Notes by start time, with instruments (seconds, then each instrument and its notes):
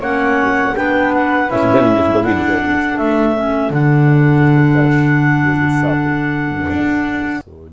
0.00 double bass A#3, clarinet C#4 F#5, flute C#5
0.75 double bass B3, clarinet D4 G5, flute B4
1.13 clarinet F#5
1.49 double bass C#4, clarinet E4 E5
1.85 flute A4
2.23 double bass D4, clarinet F#5
2.62 clarinet D4
2.97 double bass A3, clarinet E5
3.35 clarinet C#4
3.69 double bass D3, clarinet D4 F#5
6.69 double bass D4